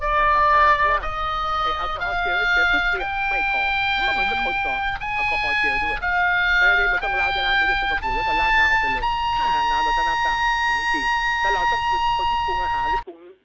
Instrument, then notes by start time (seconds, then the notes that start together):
oboe
0.00 D5
1.01 D#5
1.99 F5
2.99 G5
5.00 G#5
6.00 F5
7.01 G5
8.01 A5
9.01 A#5